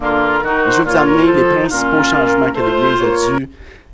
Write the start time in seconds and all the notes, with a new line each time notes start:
0.00 D3 A#3 F4 A#4
0.42 D#3 D#4 F#4
0.64 C5
0.83 A#2 F4 C#5
1.06 A#4
1.25 A4 C5
1.32 F3
1.60 D#4
1.69 A#2 C#4 F4 A#4
2.12 A#3
2.52 A3 F4 C5
2.98 A#3 C#5
3.21 A#4